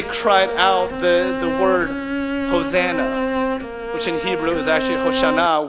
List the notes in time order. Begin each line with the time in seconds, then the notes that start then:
0.00 A#3
0.90 C4
1.83 C#4
2.73 C4
3.60 A#3
4.53 C4